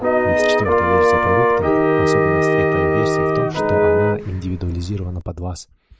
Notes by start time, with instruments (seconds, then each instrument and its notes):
0.00 tuba B3, trombone D#4, horn F#4, trumpet D#5
0.35 horn G#4
0.64 tuba A#3, trombone F4, horn A#4, trumpet D5
1.60 tuba D#3, trombone G4, trumpet D#5
3.53 tuba G#3, trombone D#4, horn G#4, trumpet B4